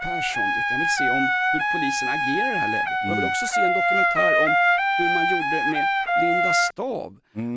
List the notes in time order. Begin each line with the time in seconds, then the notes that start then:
0.00 F#5
0.33 G#5
0.96 F#5
1.59 G#5
2.86 F#5
3.51 F5
4.15 D#5
4.46 F5
4.78 G5
5.41 G#5
5.74 G5
6.06 F5